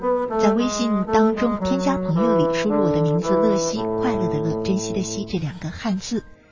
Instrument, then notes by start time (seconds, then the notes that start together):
bassoon
0.00 B3
0.29 A3
0.57 G#3
1.05 A3
1.35 G#3
1.59 F#3
2.14 E3
2.67 D3
3.21 E3
3.73 A2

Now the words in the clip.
在微信当中添加朋友里输入我的名字“乐西”，快乐的乐，珍惜的惜这两个汉字。